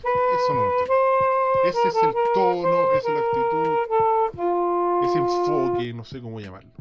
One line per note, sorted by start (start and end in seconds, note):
0.03 0.87 B4
0.87 1.72 C5
1.72 1.92 A#4
1.92 2.12 A4
2.12 2.55 A#4
2.62 3.02 C5
3.02 3.87 A#4
3.87 4.30 A4
4.33 5.84 F4